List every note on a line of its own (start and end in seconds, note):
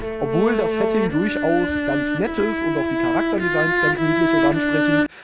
0.00 1.10 A3
1.10 2.23 D4
2.24 3.38 E4
3.39 3.96 F4
3.96 4.53 E4
4.53 5.06 D4